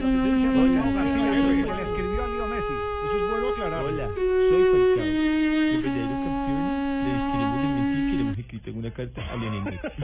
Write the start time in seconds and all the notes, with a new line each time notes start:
0.00 C4
0.81 C#4
1.67 G#4
4.16 F#4
4.98 D#4
5.83 C#4